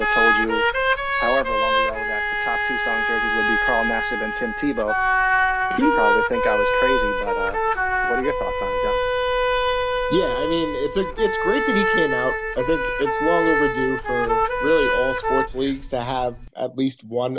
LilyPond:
\new Staff \with { instrumentName = "oboe" } { \time 4/4 \tempo 4 = 124 gis'4 ais'8 c''8 cis''4 c''4 | gis'1~ | gis'2 fis'2 | ais'4 b'2 ais'8 a'8 |
fis'4 b'2.~ | b'2. a'4~ | a'2 b'4 a'4~ | a'4 gis'8 a'8 b'4. a'8 | }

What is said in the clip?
have told you however long ago that the top two song jerseys would be Carl Nassib and Tim Tebow, you probably think I was crazy. But uh, what are your thoughts on it, John? Yeah, I mean, it's a it's great that he came out. I think it's long overdue for really all sports leagues to have at least one